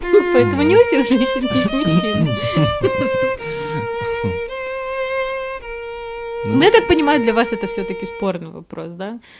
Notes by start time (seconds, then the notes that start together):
0.02 F4
0.55 A#4
1.13 C5
1.42 D5
1.67 D#5
2.25 D5
2.81 C5
3.37 A#4
4.48 C5
5.60 A#4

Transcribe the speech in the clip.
Поэтому не у всех женщин есть мужчины. Ну, я так понимаю, для вас это все-таки спорный вопрос, да?